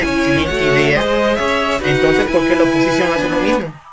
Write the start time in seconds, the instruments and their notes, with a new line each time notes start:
0.00 cello C#4, viola E4, violin C#5 G#5
0.45 cello A3, viola F#4, violin F#5
0.93 cello G#3, viola G#4, violin C5 D#5
1.35 cello C#4, violin C#5 E5
1.79 cello D#4, viola F#4, violin B4 F#5
2.25 viola E4, cello E4, violin G#5
3.15 cello B3, viola D4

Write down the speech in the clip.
excelente idea. Entonces, ¿por qué la oposición hace lo mismo?